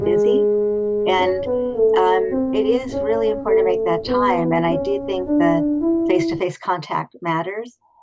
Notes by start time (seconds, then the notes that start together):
0.00 G#3
1.18 C#4
1.45 B3
1.74 A3
2.30 C4
2.91 C#4
3.45 A3
4.07 B3
4.69 C#4
5.26 D4
5.80 E4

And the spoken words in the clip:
busy, and um, it is really important to make that time. And I do think the face-to-face contact matters.